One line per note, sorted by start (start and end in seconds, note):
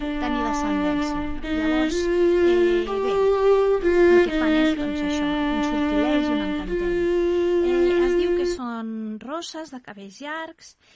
0.00 1.42 D4
1.43 1.90 D#4
1.90 2.86 F4
2.86 3.81 G4
3.82 4.27 F4
4.27 4.75 D#4
4.76 6.67 D4
6.67 8.58 F4